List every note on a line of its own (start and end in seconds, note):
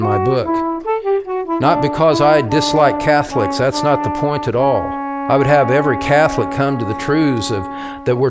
0.00 0.41 F#4
0.42 0.83 E4
0.84 1.01 A4
1.01 1.22 G4
1.24 1.44 F#4
1.44 1.61 E4
1.61 2.02 D4
2.06 2.46 E4
2.46 3.26 D4
3.26 3.67 C#4
3.68 4.50 D4
4.53 8.23 C#4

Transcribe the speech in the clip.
my book. Not because I dislike Catholics, that's not the point at all. I would have every Catholic come to the truths of, that we're